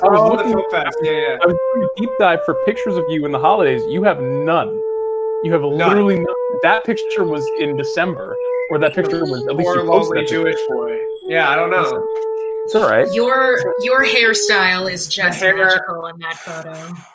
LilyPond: \new Staff \with { instrumentName = "horn" } { \time 4/4 \tempo 4 = 131 a'2 ais'4 c''4~ | c''16 b'16 c''8 d''8 c''8 b'4 a'4~ | a'4 b'4 a'2~ | a'4 b'2 a'4~ |
a'4. b'16 cis''16 b'4 a'8 g'8 | fis'8 gis'8 a'2.~ | a'8 fis'8 a'2. | cis''4 b'4. a'8 gis'4 | }